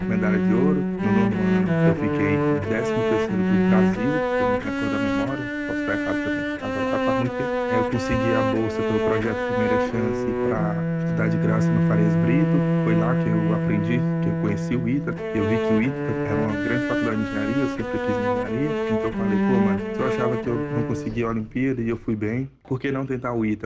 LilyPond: \new Staff \with { instrumentName = "cello" } { \time 4/4 \tempo 4 = 91 fis4. g8 fis8 e8 d4 | a4 fis4 b4 cis'4 | d'2 c'4 b4 | c'4 a4 b4 b,4 |
e1~ | e2. a4 | d4 d'4 cis'4 b4 | a4 g4 a4 d4 | }